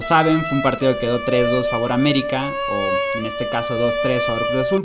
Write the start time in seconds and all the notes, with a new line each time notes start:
0.00 E5
0.80 D5
2.40 C#5
3.20 D5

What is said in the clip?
saben, fue un partido que quedó 3-2 favor América, o en este caso 2-3 favor Cruz Azul,